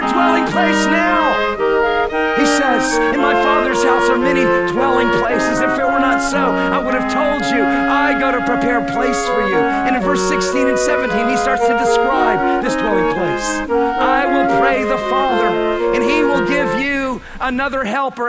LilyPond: <<
  \new Staff \with { instrumentName = "flute" } { \time 4/4 \tempo 4 = 114 gis'4 dis''2~ dis''8 f''8 | g''2 f''8 dis''8 cis''4 | c''4 cis''4 dis''4 f''4 | dis''2 f''2~ |
f''2 fis''4 cis''4 | dis''4 f''2 fis''4 | gis''2 fis''4 f''4 | dis''4 f''8 dis''8 cis''4 c''4 | }
  \new Staff \with { instrumentName = "oboe" } { \time 4/4 dis'4 ais'4 c''4 ais'4 | dis''4. cis''8 c''4 ais'4 | a'4 ais'4 gis'8 fis'8 f'4 | ais'4 gis'2.~ |
gis'4 cis''2 ais'4 | b'2 ais'2 | dis''8 cis''8 c''4 ais'4 gis'8 ais'8 | c''2~ c''8 ais'4 a'8 | }
  \new Staff \with { instrumentName = "clarinet" } { \time 4/4 c'4 dis'4. gis'8 g'8 gis'8 | ais'4 dis'4 f'2~ | f'2 dis'4 cis'4~ | cis'4 c'4 cis'2~ |
cis'4 gis'4 cis'4 fis'4~ | fis'4 gis'4 ais'8 gis'8 fis'8 f'8 | dis'4 f'8 dis'8 cis'8 dis'8 f'8 g'8 | gis'8 fis'8 f'2. | }
  \new Staff \with { instrumentName = "bassoon" } { \time 4/4 gis4 g4 gis4 dis4 | dis'8 d'8 c'8 ais8 a4 ais4 | f4 ais,4 c4 cis4 | fis4 gis4 cis2 |
cis'4. b8 ais8 gis8 fis4 | b4 gis4 ais4 dis'8 cis'8 | c'8 ais8 gis4 ais8 c'8 cis'4 | gis4 a4 ais4 f4 | }
>>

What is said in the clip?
dwelling place now. He says, In my Father's house are many dwelling places. If it were not so, I would have told you, I go to prepare a place for you. And in verse 16 and 17, he starts to describe this dwelling place. I will pray the Father and he will give you another helper,